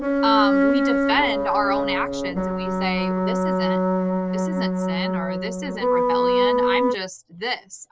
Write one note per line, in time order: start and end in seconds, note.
0.00 1.15 C#4
1.16 2.31 C#3
2.35 5.79 F#3
5.79 6.94 B3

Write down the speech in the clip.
um, we defend our own actions and we say, well, This isn't. This isn't sin or this isn't rebellion. I'm just this.